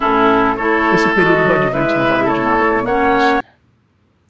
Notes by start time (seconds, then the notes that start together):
0.00 A2 C#4 E4 A4
0.56 A3 E4 A4 C#5
1.15 G#3 F#4 D#5
1.43 F#3
1.71 G#3 E4 B4 E5
2.24 A3 A4 C#5
2.84 A#3 C#4 C#5 F#5